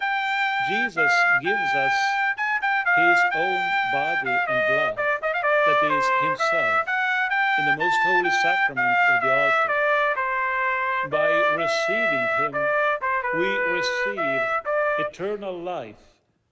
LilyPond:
\new Staff \with { instrumentName = "trumpet" } { \time 4/4 \tempo 4 = 127 g''2 f''4 g''4~ | g''4 gis''8 g''8 f''4 g''4~ | g''4 f''8 dis''4 d''8 dis''16 f''16 d''8~ | d''8 c''4 e''4 fis''4 g''8~ |
g''8 a''4 g''4 f''4 e''8~ | e''8 d''4 c''2 d''8~ | d''8 e''2 d''4 c''8 | b'2 e''4 d''4 | }